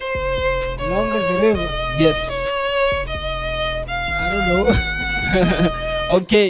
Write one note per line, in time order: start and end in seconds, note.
0.00 0.77 C5
0.77 1.54 C#5
1.54 2.29 D#5
2.29 3.06 C#5
3.06 3.83 D#5
3.87 4.64 F5
4.64 5.41 F#5
5.41 6.16 D#5